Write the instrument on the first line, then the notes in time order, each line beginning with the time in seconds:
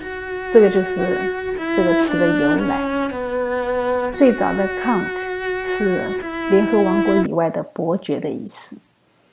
cello
0.00 F#4
1.57 E4
2.07 D4
2.59 C#4
3.10 B3
4.12 F#4
6.21 E4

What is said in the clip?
这个就是这个词的由来。最早的 count 是联合王国以外的伯爵的意思。